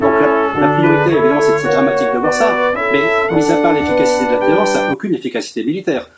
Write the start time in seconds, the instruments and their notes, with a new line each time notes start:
0.00 tuba A3, trombone C#4, horn E4, trumpet A4
0.53 tuba D3, trombone D4, horn F#4
0.82 horn G#4, trumpet B4
1.08 tuba A3, trombone E4, horn A4, trumpet C#5
1.62 tuba A#3, trombone F#4, horn C#5
2.22 tuba B3, horn B4, trumpet D5
2.73 tuba C#4, trombone E4, horn A4, trumpet E5
3.28 tuba D4, trombone D4, trumpet F#5
3.86 tuba B3, horn B4
4.40 tuba G3, trumpet G5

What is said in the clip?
Donc la, priorité, évidemment, c'est dramatique de voir ça, mais mis à part l'efficacité de la terreur, ça n'a aucune efficacité militaire.